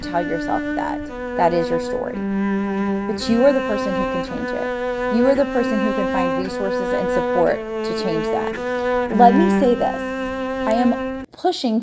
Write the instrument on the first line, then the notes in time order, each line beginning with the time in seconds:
cello
0.01 D4
1.09 B3
2.13 G3
3.20 C4
4.27 B3
5.38 C4
6.45 B3
7.47 A3
8.56 B3
9.11 G3
9.64 C4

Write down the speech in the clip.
tell yourself that, that is your story. But you are the person who can change it. You are the person who can find resources and support to change that. Let me say this I am pushing